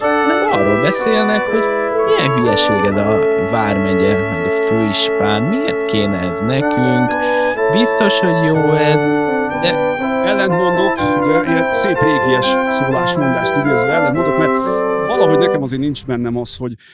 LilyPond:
<<
  \new Staff \with { instrumentName = "trumpet" } { \time 4/4 \tempo 4 = 123 fis''4 e''4 d''2 | cis''4 d''4 e''2~ | e''1~ | e''4. fis''4 gis''4 a''8~ |
a''4. fis''2 g''8~ | g''4. a''4 g''8 f''8 g''8~ | g''8 a''4 g''4 a''8 g''4 | f''4 e''4 d''2 | }
  \new Staff \with { instrumentName = "horn" } { \time 4/4 d''4 b'2.~ | b'8 a'4 gis'8 a'2~ | a'1~ | a'2~ a'8 b'4 cis''8~ |
cis''4. a'2 b'8~ | b'8 c''2 b'4 c''8~ | c''2.~ c''8 b'8 | c''8 d''8 g'4 a'4 g'4 | }
  \new Staff \with { instrumentName = "trombone" } { \time 4/4 a'4 g'4 fis'4 e'4~ | e'4 d'4 cis'2~ | cis'1~ | cis'4. d'2 e'8~ |
e'4. d'2~ d'8~ | d'8 e'4 f'8 e'8 f'4 e'8~ | e'8 f'4. e'8 f'8 e'4~ | e'8 d'8 c'2 b4 | }
  \new Staff \with { instrumentName = "tuba" } { \time 4/4 d'4 e'4 b4 gis4 | a4 b4 a2~ | a1~ | a4. d'8 cis'8 b4 a8~ |
a4. d4 d'8 c'8 b8~ | b8 c'4 f'8 e'8 d'4 c'8 | ais8 a8 g8 c'4 f4 g8 | a8 b8 c'4 fis4 g4 | }
>>